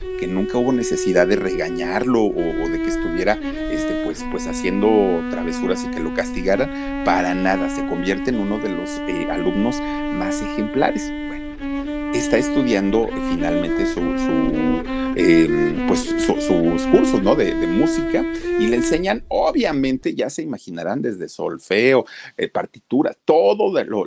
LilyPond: \new Staff \with { instrumentName = "viola" } { \time 4/4 \tempo 4 = 101 fis'1 | e'4. dis'16 cis'16 dis'4 b4~ | b2. cis'4~ | cis'2 d'2~ |
d'2.~ d'8 cis'8 | d'2 c'8 d'8 e'8 c'8~ | c'8 b8 c'8 e'8 f'8 b8 e'8 d'8 | c'4 e'2 f'8 e'8 | }